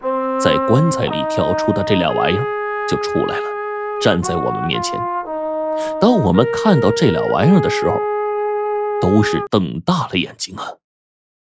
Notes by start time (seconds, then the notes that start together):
0.01 C4
1.09 D#4
2.08 G#4
4.22 F#4
4.72 F4
5.25 D#4
6.33 A#4
7.37 G#4